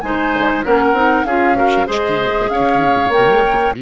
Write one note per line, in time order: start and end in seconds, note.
0.00 0.64 G#3
0.00 0.64 D#4
0.00 0.65 C5
0.00 0.62 G#5
0.64 0.92 A#3
0.64 0.94 C#4
0.64 1.26 A#4
0.64 1.24 F#5
0.92 1.23 C4
0.92 1.25 D#4
1.24 1.86 C#4
1.24 1.55 F4
1.24 1.57 G#4
1.24 1.86 F5
1.55 1.86 F#4
1.55 1.86 A#4
1.86 2.49 G#3
1.86 3.09 G#4
1.86 2.48 C5
1.86 2.49 D#5
2.49 3.08 C#4
2.49 3.74 C#5
2.49 3.11 F5
3.08 3.70 A#3
3.08 3.74 A#4
3.08 3.74 G5